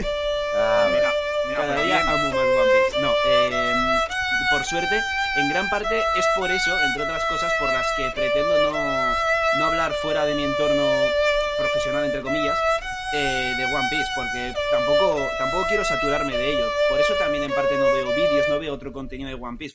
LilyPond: \new Staff \with { instrumentName = "violin" } { \time 4/4 \tempo 4 = 103 d''2. e''4 | c''4 d''4 e''4 fis''4 | g''2 e''4 fis''4 | e''2 d''4 e''4~ |
e''4 d''2.~ | d''4 e''4 fis''2~ | fis''4 d''4 e''2 | d''2 cis''4 d''4 | }